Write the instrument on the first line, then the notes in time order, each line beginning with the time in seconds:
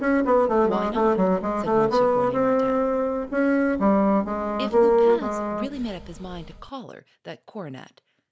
bassoon
0.00 C#4
0.25 B3
0.48 A3
0.69 G#3
0.94 A3
1.16 F#3
1.42 G#3
1.64 A3
1.90 B3
2.32 C4
3.30 C#4
3.79 G3
4.24 G#3
4.71 A#3
5.20 G#3